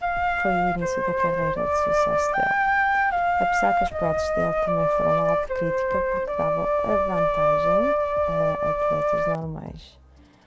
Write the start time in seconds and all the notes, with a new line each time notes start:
0.00 F5
0.80 C5
1.55 D5
2.33 G5
3.11 F5
3.90 D#5
4.67 D5
5.48 C5
6.26 D5